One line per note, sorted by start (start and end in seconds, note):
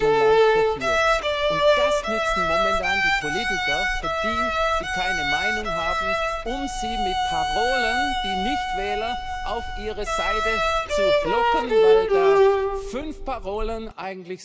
0.00 0.77 A4
0.81 1.21 E5
1.22 2.02 D5
2.03 2.82 E5
2.82 3.21 G5
3.21 4.02 F#5
4.02 4.82 E5
4.82 5.63 F#5
5.64 6.45 E5
6.45 10.05 F#5
10.05 10.86 E5
10.89 11.25 D5
11.25 11.65 A#4
11.69 12.08 A4
12.08 12.88 G4